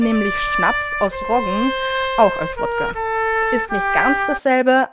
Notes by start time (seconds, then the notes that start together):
0.00 D5
1.11 C5
2.56 A#4
2.94 A4
3.68 G4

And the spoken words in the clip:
nämlich Schnaps aus Roggen auch als Wodka. Ist nicht ganz dasselbe,